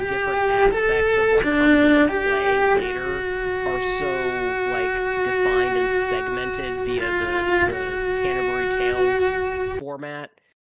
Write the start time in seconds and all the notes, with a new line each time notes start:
0.00 G4
0.70 A4
1.43 D4
2.08 G4
2.79 F#4
6.99 F4
7.69 F#4